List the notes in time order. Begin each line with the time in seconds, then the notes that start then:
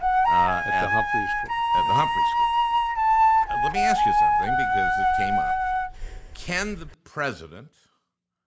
0.00 F#5
0.25 A#5
0.47 G#5
1.48 A#5
2.95 A5
3.47 G#5
3.73 F#5
3.96 G#5
4.44 F#5